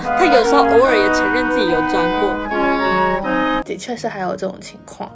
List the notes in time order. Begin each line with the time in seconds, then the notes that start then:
0.00 G#3 B3 B4 F5
0.41 A#3 C#4 A#4 F#5
0.61 G#4 F5
0.82 B3 D#4 F#4 D#5
1.23 B4
1.65 B4 F#5
2.11 G#3
2.43 C#5 G#5
2.50 C#4 F4
2.78 F#4 A#5
2.90 F#3
3.21 C4 D#4 D#5 G#5